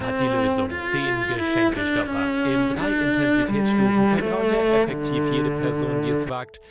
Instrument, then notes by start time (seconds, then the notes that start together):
cello
0.00 C4
0.70 F4
1.38 E4
1.75 D4
2.05 C#4
2.80 D4
3.48 G3
4.21 A3
4.87 D3